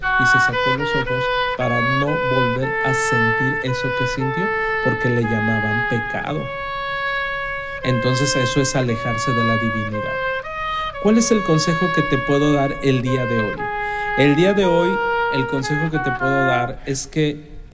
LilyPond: \new Staff \with { instrumentName = "oboe" } { \time 4/4 \tempo 4 = 115 fis'4 b'8 ais'8 b'4 cis''4 | b'4 a'2 b'4 | a'2 gis'2 | cis''2. c''4~ |
c''4 cis''2 c''4 | dis''4 cis''2.~ | cis''4 c''4 gis'2 | ais'2 gis'8 fis'8 f'4 | }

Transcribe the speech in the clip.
y se sacó los ojos para no volver a sentir eso que sintió, porque le llamaban pecado. Entonces eso es alejarse de la divinidad. ¿Cuál es el consejo que te puedo dar el día de hoy? El día de hoy, el consejo que te puedo dar es que